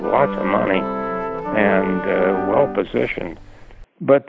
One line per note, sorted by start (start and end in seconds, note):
0.00 1.06 G3
0.00 0.70 G3
0.00 0.71 D4
0.00 0.36 B4
0.38 0.71 C5
0.70 1.40 C3
0.70 1.42 E4
0.70 2.11 A4
1.06 1.23 F#3
1.27 1.42 E3
1.42 2.13 D3
1.42 2.12 F#3
1.42 2.84 D4
2.11 2.84 G2
2.11 2.82 B3
2.11 2.82 G4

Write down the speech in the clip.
lots of money and uh, well positioned. But